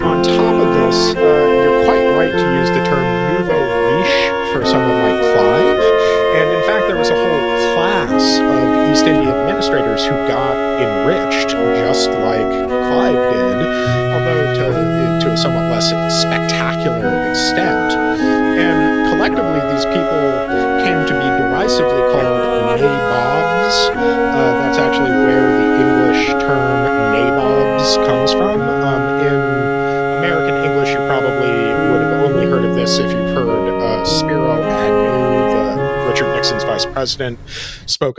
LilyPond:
<<
  \new Staff \with { instrumentName = "clarinet" } { \time 4/4 \tempo 4 = 52 f'4 c''2 cis''4 | dis''2 cis''4 dis''4 | e''2. dis''4~ | dis''8. e''2 fis''4 gis''16~ |
gis''8. e''4 fis''4 dis''4 f''16~ | f''8. fis''2 f''4 dis''16~ | dis''8. f''2.~ f''16 | cis''4 dis''2 cis''4 | }
  \new Staff \with { instrumentName = "saxophone" } { \time 4/4 c'4 f'4 a'4 ais'4 | a'8 ais'8 c''4 ais'4 gis'4~ | gis'2 fis'4.~ fis'16 b'16~ | b'2.~ b'16 a'8 gis'16~ |
gis'4.~ gis'16 fis'2 b'16~ | b'8. ais'4 gis'2~ gis'16~ | gis'1~ | gis'4 ais'4 gis'2 | }
  \new Staff \with { instrumentName = "cello" } { \time 4/4 a4 c'4 f'2 | fis'4 f'2 dis'4 | cis'2. b8. fis'16~ | fis'8. gis'2 dis'4~ dis'16~ |
dis'8. cis'2 b8 ais8 gis'16~ | gis'8. cis'4 dis'4 cis'4 c'16~ | c'8. cis'2.~ cis'16~ | cis'2 c'4 f'4 | }
  \new Staff \with { instrumentName = "tuba" } { \time 4/4 f4 a4 f4 ais8 cis'8 | c'8 ais8 a4 ais4 c'4 | cis'2 ais4 b4 | b,8. e2 b4 c'16~ |
c'8. cis'4 ais4 b4 gis16~ | gis8. ais4 c'4 cis'4 gis16~ | gis8. cis2~ cis8. dis8 | f4 fis8 dis8 gis4 cis4 | }
>>